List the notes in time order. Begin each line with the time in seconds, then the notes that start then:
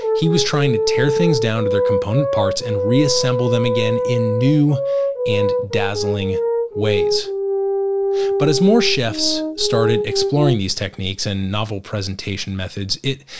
0.00 A4
0.21 G#4
0.50 A4
1.54 B4
2.05 C#5
2.59 B4
4.67 C#5
5.15 B4
5.69 A#4
5.92 G#4
6.18 A#4
6.71 G#4
7.23 G4
9.06 D#4
9.56 G#4
10.07 G4
10.34 F4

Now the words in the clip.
He was trying to tear things down to their component parts and reassemble them again in new and dazzling ways. But as more chefs started exploring these techniques and novel presentation methods, it